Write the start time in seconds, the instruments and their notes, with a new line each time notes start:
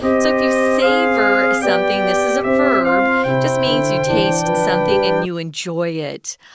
0.00 tuba C4, trombone G4, horn C5, trumpet D#5
0.81 trombone G#4, trumpet F5
1.61 tuba B3, trombone G4, horn D5, trumpet G5
2.43 tuba C4, horn C5, trumpet E5
2.84 trombone F4, trumpet F5
3.23 tuba C3, trombone E4, trumpet G5
3.65 tuba D3
4.06 tuba E3, trombone D4
4.44 tuba F3, horn B4
4.87 tuba G3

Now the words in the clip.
So if you savor something, this is a verb, just means you taste something and you enjoy it.